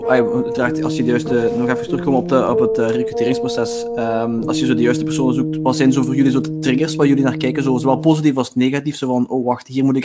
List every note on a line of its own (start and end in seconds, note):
0.01 0.62 A#3
0.62 1.24 D#3
1.25 1.87 A#3
1.87 2.50 F3
2.50 3.12 A3
3.12 4.37 A#3
4.39 8.13 D#3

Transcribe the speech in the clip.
als je de juiste, nog even terugkomen op, de, op het uh, recruteringsproces, um, als je zo de juiste personen zoekt, wat zijn zo voor jullie zo de triggers waar jullie naar kijken, zo, zowel positief als negatief, zo van, oh wacht, hier moet ik